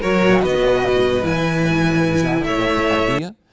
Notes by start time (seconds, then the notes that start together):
0.00 F#3 F#4 A#4 C#5
0.41 B3 B4 D#5
0.84 B2
1.23 E3 E4 G#5
2.42 A3 C#5 E5